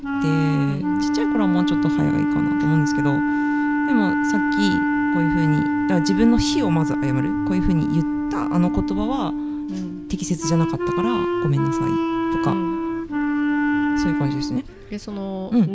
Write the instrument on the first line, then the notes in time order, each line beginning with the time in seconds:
clarinet
0.00 C#4
0.77 D4
10.38 E4
10.77 F4
11.53 E4
13.08 D4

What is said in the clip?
て、うん。ちっちゃい頃はもうちょっと早いかなと思うんですけどでもさっきこういうふうにだから自分の非をまず謝る。こういうふうに言ったあの言葉はうん。適切じゃなかったからごめんなさいとか、うん。そういう感じですね。でその、うん。